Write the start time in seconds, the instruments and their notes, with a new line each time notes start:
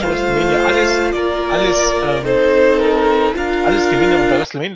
0.00 cello A3, viola F4, violin C5 F5
1.12 cello A#3, violin A#4 D5
2.22 cello C4, viola D#4, violin A4 C5
2.79 violin A#4
3.34 cello D4, viola F4, violin A#4 F5